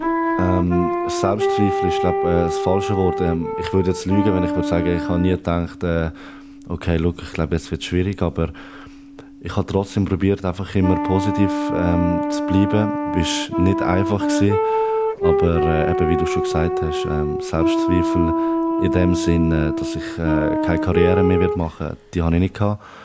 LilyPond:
\new Staff \with { instrumentName = "saxophone" } { \time 4/4 \tempo 4 = 89 e'4 f'4 g'2~ | g'4 a'4 d'2 | cis'1~ | cis'1 |
d'1 | e'4 d'8 a'4 g'8 fis'4~ | fis'2 e'2~ | e'2 dis'4 gis'4 | }